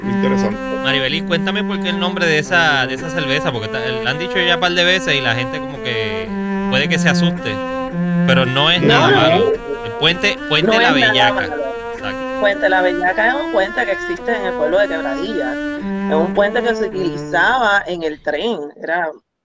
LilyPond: \new Staff \with { instrumentName = "cello" } { \time 4/4 \tempo 4 = 110 g4 c'4 g2~ | g8 c4 c'4 a4 b8~ | b8 c'2 a4 g8~ | g8 f4 c'4 f4 f'8 |
e'8 d'8 c'8 ais4 c'8 d'8 dis'8 | c'4 ais4 c'4 d'4 | e'4 f'4 b4 cis'4 | d'4 g4 a4 d4 | }